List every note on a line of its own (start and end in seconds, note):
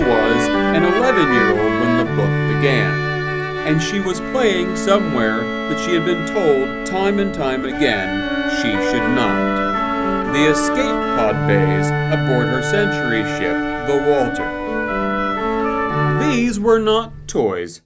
0.00 0.25 B3
0.00 0.77 D4
0.00 0.49 F#4
0.00 0.76 B4
0.25 0.51 A3
0.51 1.01 G3
0.51 1.00 G4
0.76 1.03 E4
0.76 1.02 C#5
1.00 1.26 F#3
1.00 1.54 F#4
1.00 1.26 A4
1.00 1.54 D5
1.29 1.55 G3
1.29 1.51 B4
1.51 2.06 A3
1.51 2.05 E4
1.51 8.69 A4
1.51 2.04 C#5
2.04 3.57 D3
2.04 4.10 F#4
2.04 4.09 D5
3.57 4.08 D4
4.10 7.69 A3
4.10 7.69 C#4
4.10 7.69 E5
7.69 9.74 D4
7.69 8.19 D4
7.69 9.22 F#5
8.19 8.71 C#4
8.71 8.97 B3
8.71 9.73 B4
8.97 9.23 A3
9.22 9.74 G3
9.22 10.25 E5
9.73 9.99 A3
9.73 10.25 C#4
9.73 14.35 A4
10.01 10.26 G3
10.25 10.77 F#3
10.25 11.02 D4
10.25 10.76 D5
10.76 11.29 A3
10.76 11.27 E5
11.02 11.28 C#4
11.27 13.34 D3
11.27 15.39 D4
11.27 14.86 F#5
13.34 14.11 D4
14.11 14.34 C#4
14.34 14.60 B3
14.34 15.36 B4
14.66 14.88 A3
14.86 15.39 G3
14.86 15.63 E5
15.36 15.90 A3
15.36 15.89 C#4
15.36 16.38 A4
15.63 16.40 D5
15.89 16.41 D3
15.89 16.41 F#4